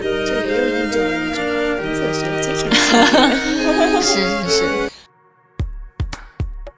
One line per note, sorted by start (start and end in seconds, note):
0.00 0.44 G3
0.00 1.33 D#4
0.00 0.43 A#4
0.00 0.46 D#5
0.43 0.88 G#3
0.43 0.88 C5
0.43 1.81 F5
0.90 1.79 A#3
0.90 3.56 A#4
1.34 1.78 D4
1.78 2.68 D#3
1.78 2.66 G4
1.78 2.69 D#5
2.68 3.12 D4
2.68 3.12 F4
2.68 3.11 F5
3.11 4.01 D#4
3.11 3.57 D#4
3.11 3.55 F#5
3.56 4.01 C4
3.56 4.44 G#4
3.56 4.01 G#5
4.01 4.46 C#4
4.01 4.89 C#4
4.01 4.45 F5
4.44 4.68 A3
4.44 4.66 A4
4.44 4.89 F#5
4.67 4.89 G#3
4.67 4.89 B4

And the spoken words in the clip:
这也又印证了那句话：凡所学，皆成是是 是。